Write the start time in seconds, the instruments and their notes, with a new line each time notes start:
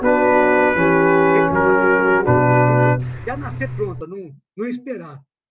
0.00 tuba B3, trombone D4, horn F#4, trumpet B4
0.74 tuba E3, trombone C#4, horn G4
1.50 tuba F#3, horn F#4, trumpet A#4
2.24 tuba B2, trombone D4, trumpet B4